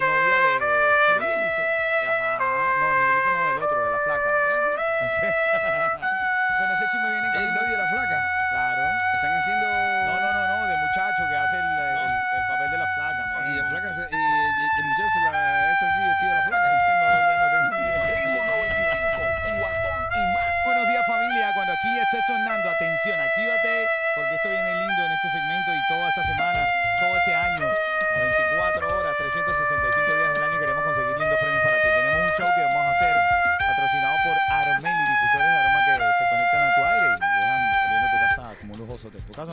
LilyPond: \new Staff \with { instrumentName = "trumpet" } { \time 4/4 \tempo 4 = 50 c''8 d''8 e''4 c''4 d''4 | e''4 fis''2.~ | fis''2.~ fis''8. a''16~ | a''8. g''4 f''4 e''4~ e''16~ |
e''8. f''4 g''4 e''4~ e''16~ | e''8. g''4~ g''16 f''4 dis''4 | d''2 dis''4 f''4 | g''4 gis''8 g''8 f''4 g''4 | }